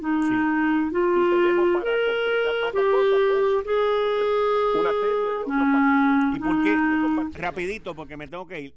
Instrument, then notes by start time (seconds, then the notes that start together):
clarinet
0.00 D#4
0.91 F4
1.81 A#4
2.72 G4
3.64 G#4
5.46 C#4
6.38 D#4